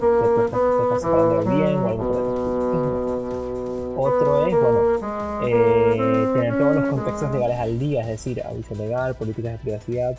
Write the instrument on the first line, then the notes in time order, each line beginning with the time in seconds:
bassoon
0.00 A#3
0.51 B3
1.01 E3
1.44 F#3
1.98 B2
4.03 B3
4.50 A#3
5.00 G#3
5.50 A#3
5.96 C4
6.47 C#4
6.94 G#3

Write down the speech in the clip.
que tú estás, separando del bien o algo por el estilo. Otro es, bueno, eh, tener todos los contextos legales al día, es decir, aviso legal, políticas de privacidad,